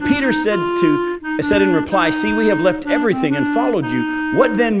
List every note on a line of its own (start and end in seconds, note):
0.00 0.21 D4
0.21 0.45 D#4
0.49 1.19 F4
1.20 1.40 D#4
1.40 1.87 D4
1.89 2.83 D#4
2.83 3.06 D4
3.08 3.28 C4
3.28 3.75 D4
3.80 4.73 D#4